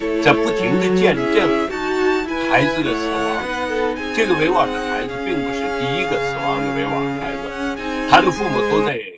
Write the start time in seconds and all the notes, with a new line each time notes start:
0.00 A3 E4 A4 C#5
0.58 F#3 F#4
1.11 C#4 E4 G#4 E5
1.69 D#4 F#4 A5
2.24 E4 B4 G#5
2.83 A3 C#5 F#5
3.41 B3 D#4 B4
3.68 A4
3.95 C4 G#4 G#5
4.52 F#5
5.07 C#4 F5
6.08 C#3
7.23 C#4
7.48 F#5
7.76 C4 D#4 G#5
8.35 G#3 G#4 C5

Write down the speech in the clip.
在不停的见证孩子的死亡。这个维吾尔的孩子并不是第一个死亡的维吾尔孩子，他的父母都在